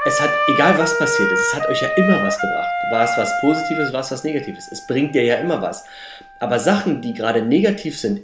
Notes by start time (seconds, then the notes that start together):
0.00 D5
0.79 A#4
1.59 D#5
2.38 F5
3.92 G5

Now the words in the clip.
es hat, egal was passiert ist, es hat euch ja immer was gebracht. War es was Positives, war es was Negatives. Es bringt dir ja immer was. Aber Sachen, die gerade negativ sind,